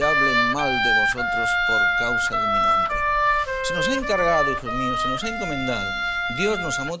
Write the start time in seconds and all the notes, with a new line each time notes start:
0.00 D5
0.57 G5
1.17 F5
2.31 E5
2.89 D5
3.46 C5
4.01 D5
4.65 D#5
5.21 F5